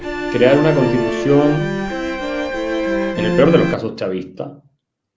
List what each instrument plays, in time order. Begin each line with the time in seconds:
0.00 cello D4, viola F4, violin D5 A5
0.63 cello A#3
0.94 cello A3
1.26 cello A#3, violin G5
1.58 cello G3
1.89 cello C4, viola E4, violin C5
2.19 cello A#3, viola D4
2.53 cello A3, viola E4
2.85 cello G3
3.13 cello F3, viola F4, violin A5
3.45 viola E4, violin G5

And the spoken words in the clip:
crear una constitución, en el peor de los casos, chavista,